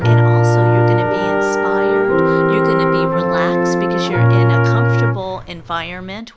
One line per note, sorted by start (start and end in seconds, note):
0.00 1.03 A#2
0.00 2.07 D4
0.00 1.04 F4
0.00 3.10 A#4
1.03 2.07 G3
1.03 3.11 G4
2.07 3.13 E3
2.07 4.14 C4
3.11 4.14 F3
3.11 5.19 F4
3.11 4.12 A4
4.12 5.17 A#2
4.12 5.19 C#4
4.12 5.15 A#4